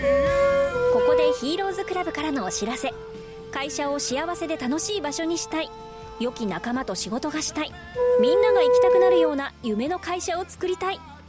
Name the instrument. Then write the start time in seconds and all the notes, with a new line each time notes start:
horn
0.00 C#5
0.71 B4
1.38 A4
7.95 B4